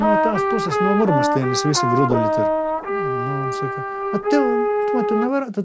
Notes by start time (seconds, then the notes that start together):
0.00 D#4
0.33 G4
0.69 G#4
1.05 D4
1.41 G4
1.75 F4
2.12 D#4
2.84 G4
4.23 G#4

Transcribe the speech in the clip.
no tās puses, no Murmastienes, visi gruduļi tur. Nu, un saka, tev, tu, tu nevarētu